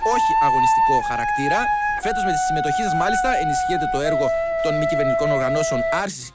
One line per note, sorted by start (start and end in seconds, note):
0.00 1.00 A5
1.00 2.00 G#5
2.00 4.00 F#5
4.02 6.01 E5